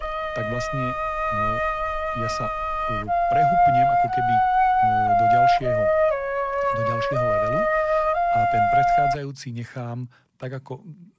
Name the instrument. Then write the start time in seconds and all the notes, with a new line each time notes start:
flute
0.00 D#5
3.06 F5
4.07 F#5
5.08 F5
5.62 D#5
6.11 C#5
7.12 D#5
8.14 F5